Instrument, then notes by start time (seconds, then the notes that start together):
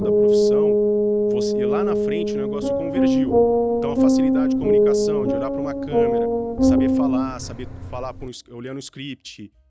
tuba
0.00 G#3
2.62 C#4
2.94 C4
3.30 A#3
3.95 C4
4.62 G#3
5.24 C#4
5.92 A#3
6.58 C4